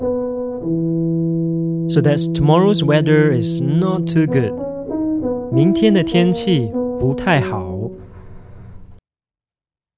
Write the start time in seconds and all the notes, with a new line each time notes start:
0.00 B3
0.62 E3
4.27 B3
4.57 C#4
4.89 D#4
5.22 B3
5.51 E4
6.11 A#3
6.72 B3
7.33 F#3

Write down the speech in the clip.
So that tomorrow's weather is not too good. 明天的天气不太好。